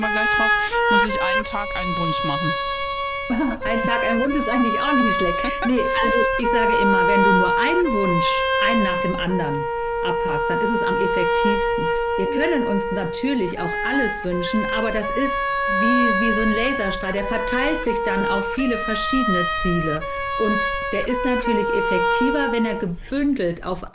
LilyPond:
\new Staff \with { instrumentName = "oboe" } { \time 4/4 \tempo 4 = 84 gis'4 ais'8 c''8 cis''2~ | cis''4 c''4 cis''2 | c''4 ais'2 c''4~ | c''4 ais'2.~ |
ais'2. gis'4 | c''4 cis''2. | b'4 ais'4 dis''2 | cis''4. b'8 ais'2 | }